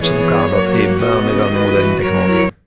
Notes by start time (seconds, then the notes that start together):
0.00 E3 B3 G#4 C#5
0.48 F#3 A#3 F#4
0.99 B2 B3 D#5
1.25 C#3
1.49 D#3 F#4 B4
1.75 E3
1.99 F#3 A#4 C#5
2.28 E4